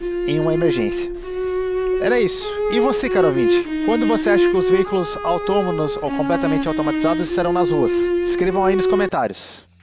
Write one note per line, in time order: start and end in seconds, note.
0.00 1.21 F4
1.22 2.40 F#4
2.40 3.01 G#4
3.05 3.34 F#4
3.34 3.64 F4
3.64 4.24 D#4
4.24 4.53 F4
4.53 4.84 F#4
4.84 6.05 G#4
6.07 6.65 C#4
6.65 7.26 D#4
7.28 8.49 F4
8.49 9.09 F#4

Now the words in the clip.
em uma emergência. Era isso. E você, caro ouvinte? Quando você acha que os veículos autônomos ou completamente automatizados serão nas ruas? Escrevam aí nos comentários.